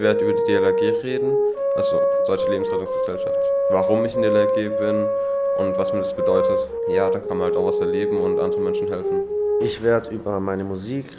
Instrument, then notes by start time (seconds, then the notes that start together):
horn
0.00 A#4
1.07 G#4
1.54 C#5
2.35 C5
2.58 A#4
2.84 C5
3.11 C#5
4.12 C5
4.63 C#5
6.16 C5
6.69 A#4
7.22 G#4
9.00 G4
9.25 G#4